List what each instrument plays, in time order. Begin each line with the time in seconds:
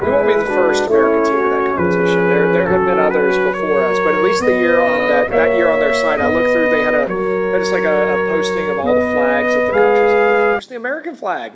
0.00 tuba G#3, trombone E4, horn G#4, trumpet B4
0.45 trombone D4, horn F#4
0.86 tuba A3, trombone C#4, horn E4, trumpet C#5
1.32 horn F#4
1.77 tuba F3, horn G#4, trumpet B4
2.65 tuba F#3, horn F#4, trumpet A4
3.09 trumpet B4
3.53 trombone F#4, horn A#4, trumpet C#5
4.39 tuba B3, horn B4, trumpet D#5
5.29 tuba A#3, horn C#5, trumpet E5
6.16 tuba B3, horn B4, trumpet D#5
7.07 tuba F#3, horn A#4, trumpet C#5
8.82 tuba B3, horn B4, trumpet D#5
9.71 tuba G#3, trombone G#4, trumpet F5